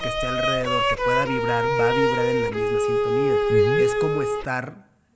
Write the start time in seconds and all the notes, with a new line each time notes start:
0.00 D#5
0.65 C#5
0.97 B4
1.25 A#4
2.52 G#4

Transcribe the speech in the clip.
que esté alrededor que pueda vibrar va a vibrar en la misma sintonía. Es como estar